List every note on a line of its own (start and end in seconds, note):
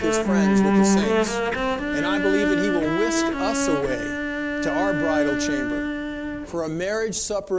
0.00 0.24 A3
0.24 1.02 G3
1.02 1.26 A3
1.26 1.52 A#3
1.55 1.78 C4
1.78 2.82 D4
2.84 3.32 E4
3.32 3.84 C#4
3.85 6.44 D4